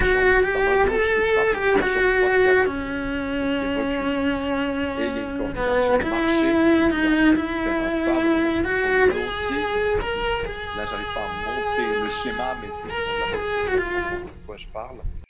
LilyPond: \new Staff \with { instrumentName = "cello" } { \time 4/4 \tempo 4 = 135 fis'4 g'4 a'4. g'8 | fis'2 cis'2~ | cis'1~ | cis'8 b4 e'2 dis'8~ |
dis'8 e'2. fis'8~ | fis'8 gis'2 ais'4 gis'8~ | gis'1~ | gis'4 ais'4 gis'8. fis'16 f'4 | }